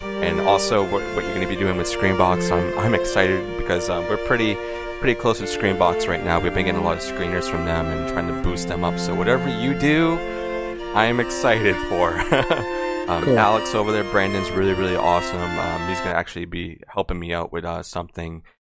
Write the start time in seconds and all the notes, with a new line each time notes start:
0.00 G3 G4 A#4 D5
0.76 A3 F4 C5 F5
1.54 A#3 D5
1.90 A#4
2.27 F3 A4 C5
2.66 A3 C5
3.06 A#3 D5
3.45 A#4
5.39 D4 A4 F5
5.78 A3
6.14 A#3 D4 G4
6.53 G3
6.91 C4 E5
7.72 C3
8.44 F3 A4 F5
9.98 A3 F4 C5
10.76 A#3 D5 A#5
11.17 C4
11.54 D4
11.91 D#4
12.30 F4 C5 A5
12.70 D#4
13.06 D4 D5 A#5
13.47 C4
13.83 A#3 D#5 C6
14.23 A3
14.62 A#3 D5 A#5
15.00 C4 E5
15.37 D4 F5 A5
15.76 C4 E5